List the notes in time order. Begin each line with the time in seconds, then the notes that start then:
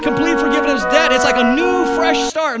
0.00 A#3 C#4 F#4 C#5
0.79 B3 D#5
1.16 E5
1.56 A#3 C#4 F#5